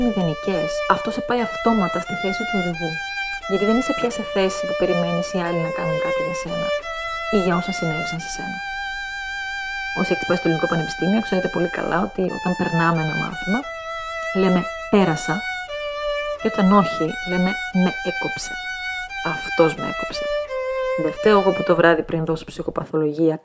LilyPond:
\new Staff \with { instrumentName = "violin" } { \time 4/4 \tempo 4 = 88 d''2 e''4 f''4 | g''4 e''4 d''2 | c''4. d''8 e''4 f''4 | g''1~ |
g''2 a''4 g''8 fis''8 | e''2 fis''4 d''4 | e''4 fis''4 g''4 fis''4 | g''4 e''8 d''8 c''4 d''4 | }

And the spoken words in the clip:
μηδενικές, αυτό σε πάει αυτόματα στη θέση του οδηγού. Γιατί δεν είσαι πια σε θέση που περιμένεις οι άλλοι να κάνουν κάτι για σένα ή για όσα συνέβησαν σε σένα. Όσοι έχετε πάει στο Ελληνικό Πανεπιστήμιο, ξέρετε πολύ καλά ότι όταν περνάμε ένα μάθημα, λέμε πέρασα και όταν όχι, λέμε με έκοψε. Αυτός με έκοψε. Δεν φταίω εγώ που το βράδυ πριν δώσω ψυχοπαθολογία